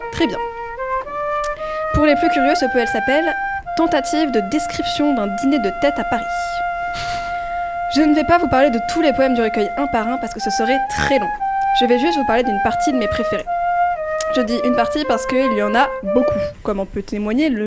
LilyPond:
\new Staff \with { instrumentName = "flute" } { \time 4/4 \tempo 4 = 116 ais'4. c''8 d''4 dis''4 | f''4 g''2 f''4~ | f''1~ | f''1~ |
f''1 | g''4 gis''4 g''4 gis''4 | g''8 f''8 dis''4 f''4 dis''4 | d''4 c''2 d''4 | }